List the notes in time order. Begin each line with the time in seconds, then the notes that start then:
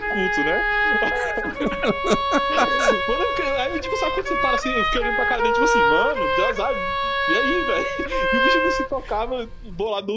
0.00 G#4
1.55 C#5
3.82 C5
4.24 C#5
4.61 D#5
5.00 G#4
5.38 A#4
6.14 C5
6.55 C#5
8.10 C5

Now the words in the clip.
culto, né? mano, aí, tipo, sabe quando você para assim, eu fiquei olhando pra cara dele, tipo assim, mano, já sabe? E aí, velho? E o bicho não se tocava, dou